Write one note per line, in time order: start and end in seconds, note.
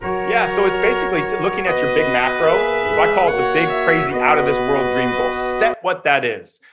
0.01 1.66 F#3
0.01 2.48 F#4
0.01 1.64 A#4
0.01 1.65 C#5
1.64 2.44 B3
1.64 3.26 B4
1.64 2.47 D#5
2.44 2.85 A#3
2.44 3.30 G#4
2.44 3.27 E5
2.89 3.27 G#3
3.26 4.09 A#3
3.26 5.74 F#4
3.26 4.08 C#5
3.26 3.68 F#5
3.68 4.10 E5
4.09 5.74 B3
4.09 5.74 B4
4.09 5.74 D#5